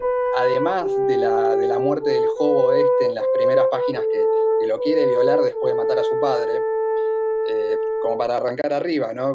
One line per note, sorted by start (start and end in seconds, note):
0.00 0.78 B4
0.80 1.99 G4
1.99 2.35 A4
2.35 3.14 B4
3.17 3.72 C5
3.72 3.92 B4
3.94 4.73 A4
4.76 5.52 B4
5.52 8.29 A4